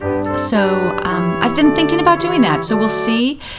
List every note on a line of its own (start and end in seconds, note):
0.00 0.51 G2
0.00 0.28 B3
0.00 0.52 D4
0.00 0.24 G4
0.24 0.52 C4
0.24 0.51 A4
0.51 0.78 G3
0.51 1.06 D4
0.51 1.61 G4
0.51 1.07 B4
0.82 1.07 F#3
1.07 1.60 E3
1.07 1.59 E4
1.07 1.60 C#5
1.59 2.15 D3
1.59 2.13 A3
1.59 2.14 F#4
1.59 2.13 D5
2.13 2.67 E3
2.13 2.68 E4
2.13 2.67 G4
2.13 2.66 C#5
2.67 3.20 F#3
2.67 3.21 A3
2.67 3.20 F#4
2.67 3.21 D5